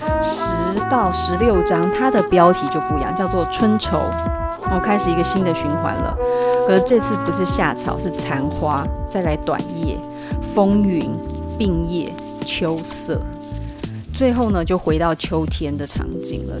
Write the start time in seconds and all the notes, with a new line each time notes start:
0.00 D#4
0.37 E4
0.78 F#4
1.53 G#4
2.30 F#4
3.82 E4
4.63 F#4
5.40 E4
6.15 B3
6.93 C#4
7.69 D4